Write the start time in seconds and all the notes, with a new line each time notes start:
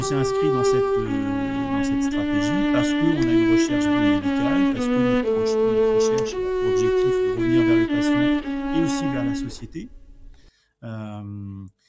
0.00 G4
1.07 C#4
2.11 D4
3.16 E4
3.68 D4
4.21 C#4
4.76 B3
5.23 A3
6.32 F#4
7.37 E4
7.88 D4
8.43 C#4